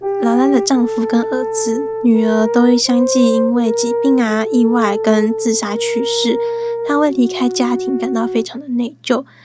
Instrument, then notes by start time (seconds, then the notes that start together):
horn
0.01 G4
0.72 A4
2.11 A#4
2.85 C5
3.53 A#4
4.25 A4
5.66 A#4
7.06 F#4